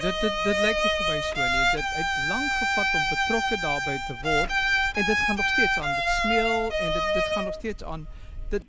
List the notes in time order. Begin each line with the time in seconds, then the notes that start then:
0.00 D#5
1.35 F5
1.76 G5
4.24 F5
4.49 G5
4.94 G#5
5.36 G5
5.82 F5
6.70 D#5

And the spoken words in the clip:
dit dit dit lyk nie vir my so nie. Dit het lank gevat om betrokke daarbey te word en dit gaan nog steeds aan. Dit smeel en dit dit gaan nog steeds aan. Dit